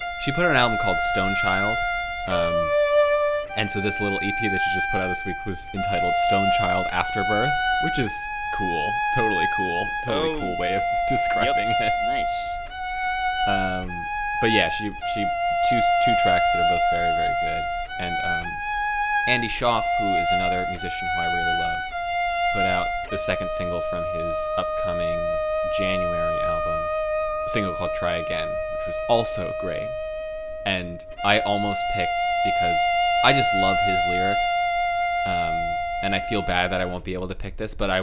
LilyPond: \new Staff \with { instrumentName = "violin" } { \time 4/4 \tempo 4 = 52 f''2 d''4 g''4~ | g''4 f''4 fis''4 gis''4~ | gis''4 f''2 fis''4 | gis''4 f''2~ f''8 fis''8 |
gis''4 f''4 fis''4 f''4 | dis''1~ | dis''2. f''4~ | f''1 | }